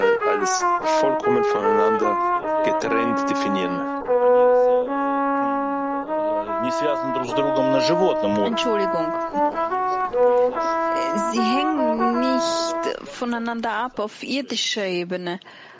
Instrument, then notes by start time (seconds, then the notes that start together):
trombone
0.00 A#4
0.20 G#4
0.40 F#4
0.60 F4
0.82 D#4
1.22 G#4
1.62 A4
2.02 F4
2.43 D#4
2.83 C#4
4.06 B3
4.85 C#4
6.06 D#4
6.46 E4
7.30 D#4
8.51 E4
9.32 D4
9.53 E4
9.70 F#4
10.11 B3
10.55 E4
11.36 F#4
11.76 D#4
11.99 F#4
12.13 E4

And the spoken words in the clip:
als vollkommen voneinander getrennt definieren. Entschuldigung. Sie hängen nicht voneinander ab auf irdischer Ebene,